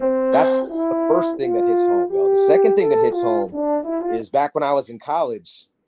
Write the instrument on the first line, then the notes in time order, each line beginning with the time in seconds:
horn
0.00 C4
0.69 E4
1.41 F4
2.09 G4
2.79 A4
3.11 F4
3.52 D4
3.84 E4
4.01 F4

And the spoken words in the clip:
That's the first thing that hits home, y'all. The second thing that hits home is back when I was in college,